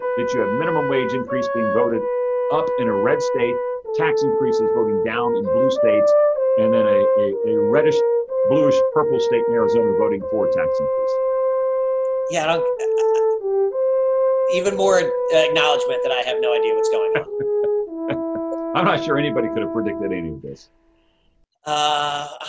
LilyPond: \new Staff \with { instrumentName = "horn" } { \time 4/4 \tempo 4 = 94 b'2 cis''4 b'4~ | b'2 a'2 | ais'8 c''8 d''4 c''4. ais'8~ | ais'4 c''4 ais'2 |
c''2.~ c''8 b'8 | a'4 g'8 c''4. b'4~ | b'4. a'4. gis'4 | e'1 | }